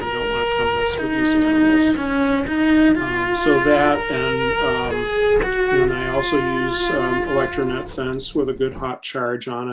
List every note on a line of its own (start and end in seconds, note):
0.00 0.97 A#4
0.97 1.95 D#4
1.96 2.45 C#4
2.47 2.94 D#4
2.94 3.92 F4
3.92 4.90 A#4
4.90 5.40 G#4
5.42 5.87 F#4
5.87 7.84 F4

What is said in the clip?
You don't want to come mess with these animals. Um, so that and um, you know, and I also use um, electronet fence with a good hot charge on